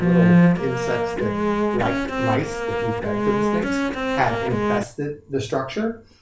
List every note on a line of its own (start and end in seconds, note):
0.00 0.56 F3
0.56 1.17 A#3
1.19 1.80 G#3
1.82 2.09 C#4
2.09 2.39 C4
2.41 3.02 A#3
3.02 3.63 G#3
3.63 3.93 C#4
3.94 4.22 C4
4.22 4.51 A#3
4.51 4.81 G#3